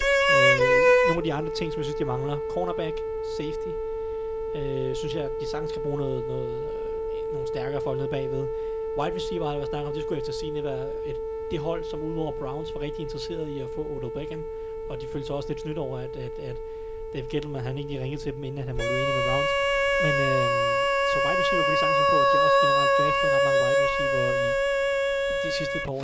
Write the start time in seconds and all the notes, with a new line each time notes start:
0.00 C#5
0.58 B4
1.19 A4
18.79 C#5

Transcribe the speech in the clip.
Øh, nogle af de andre ting, som jeg synes, de mangler, cornerback, safety, øh, øh, synes jeg, at de sagtens skal bruge noget, noget, øh, nogle stærkere folk nede bagved. Wide receiver har jeg været snakket om, det skulle efter sigende være et, det hold, som udover Browns var rigtig interesseret i at få Odell Beckham, og de følte sig også lidt snydt over, at, at, at Dave Gettleman, han egentlig ringede til dem, inden han var blevet enig med Browns. Men øh, så wide receiver kunne de sagtens på, at de også generelt draftet ret mange wide receiver i, i de sidste par år.